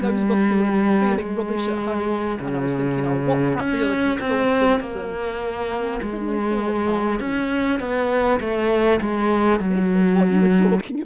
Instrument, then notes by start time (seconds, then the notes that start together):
cello
0.00 G3
1.18 G#3
2.39 C#3
3.58 C#4
4.20 C4
4.79 A#3
6.02 G#3
7.19 C#4
7.79 B3
8.40 A3
9.01 G#3
9.59 F#3